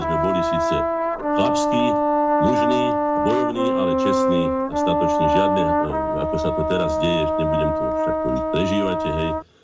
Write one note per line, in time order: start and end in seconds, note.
0.00 1.18 E4
1.19 3.53 D4
3.53 4.71 C4
4.71 5.88 D4
5.90 9.42 D#4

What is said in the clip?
sme boli síce chlapskí, mužný a bojovný, ale čestný a statočný. Žiadne, e, ako sa to teraz deje, nebudem to však to vy prežívate, hej,